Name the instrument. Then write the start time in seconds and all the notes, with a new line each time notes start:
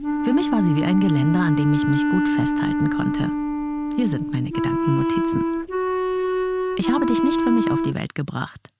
clarinet
0.00 D4
4.50 E4
5.68 F#4
6.80 E4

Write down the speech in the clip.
Für mich war sie wie ein Geländer, an dem ich mich gut festhalten konnte. Hier sind meine Gedankennotizen. Ich habe dich nicht für mich auf die Welt gebracht.